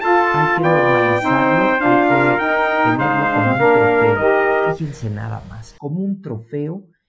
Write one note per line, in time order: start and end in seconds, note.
0.00 1.19 F4
0.00 0.61 F4
0.00 0.62 A4
0.00 0.59 A5
0.61 1.21 B3
0.61 1.23 D5
0.61 1.80 G5
1.19 1.79 C4
1.19 1.79 D#4
1.19 2.09 C5
1.79 2.38 D4
1.79 2.39 F4
1.79 2.38 F5
2.09 2.97 A#4
2.38 2.99 D#4
2.38 3.29 D#4
2.38 2.98 G5
2.97 3.58 G#3
2.97 3.57 C5
2.97 4.15 F5
3.29 3.44 D4
3.44 3.58 C4
3.58 4.16 A#3
3.58 4.18 D4
3.58 4.78 A#4
4.15 4.76 D#3
4.15 4.78 G4
4.15 4.75 D#5